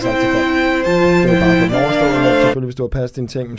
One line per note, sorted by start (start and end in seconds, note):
0.00 0.85 C4
0.00 0.85 E4
0.00 1.68 C5
0.00 0.83 G5
0.83 1.70 F3
0.83 1.28 F4
0.83 1.26 A5
1.27 1.71 E4
1.27 1.69 G5
1.68 2.14 A#3
1.68 2.54 D4
1.68 2.10 D5
1.68 2.54 F5
2.12 2.54 A3
2.12 2.54 C5